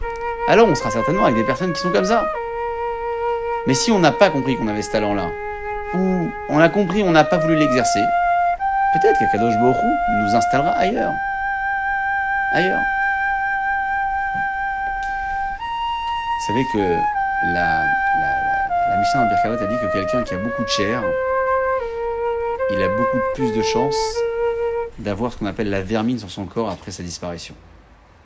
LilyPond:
\new Staff \with { instrumentName = "flute" } { \time 4/4 \tempo 4 = 77 ais'4 c''4 cis''8 dis''8 ais'4~ | ais'2 gis'2~ | gis'4 dis''4 f''4 g''4 | f''2 g''2~ |
g''1 | ais''4. gis''8 g''2 | f''4 dis''4 cis''4 c''4 | ais'4 c''4 a'4 ais'4 | }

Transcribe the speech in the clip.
alors on sera certainement avec des personnes qui sont comme ça. Mais si on n'a pas compris qu'on avait ce talent-là, ou on a compris, on n'a pas voulu l'exercer, peut-être qu'Akadosh Hu nous installera ailleurs. Ailleurs. Vous savez que la, la, la, la Mishnah dans Birkavot a dit que quelqu'un qui a beaucoup de chair, il a beaucoup plus de chances d'avoir ce qu'on appelle la vermine sur son corps après sa disparition.